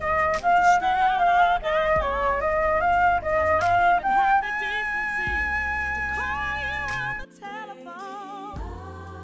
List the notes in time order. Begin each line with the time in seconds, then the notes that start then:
0.00 D#5
0.42 F5
0.80 F#5
1.18 F5
1.61 D#5
2.01 C#5
2.41 D#5
2.80 F5
3.22 D#5
3.60 F5
4.02 G5
4.41 G#5